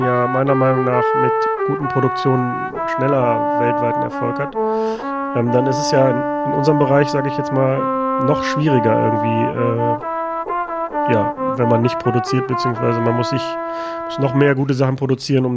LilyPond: \new Staff \with { instrumentName = "trombone" } { \time 4/4 \tempo 4 = 132 fis'4 g'4 a'4. g'8 | fis'2 e'4 d'4~ | d'4 cis'4 a4 cis'4 | d'1~ |
d'4 c'2 d'4~ | d'4 c'8 d'8 e'4 f'8 e'8 | d'4 c'8 d'8 e'8 fis'8 g'8 f'8 | e'1 | }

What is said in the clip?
ja meiner Meinung nach mit guten Produktionen schneller weltweiten Erfolg hat, ähm, dann ist es ja in, in unserem Bereich, sage ich jetzt mal, noch schwieriger irgendwie, äh, ja, wenn man nicht produziert, beziehungsweise man muss sich, muss noch mehr gute Sachen produzieren, um